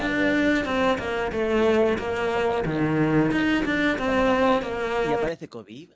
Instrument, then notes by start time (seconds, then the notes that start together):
cello
0.00 D4
0.65 C4
0.98 A#3
1.32 A3
1.98 A#3
2.65 D#3
3.31 D#4
3.65 D4
3.98 C4
4.62 A#3